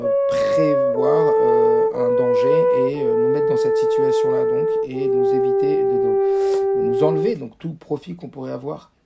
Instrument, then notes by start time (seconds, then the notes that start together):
horn
0.00 C#5
0.94 A4
1.94 B4
2.94 A4
4.90 G4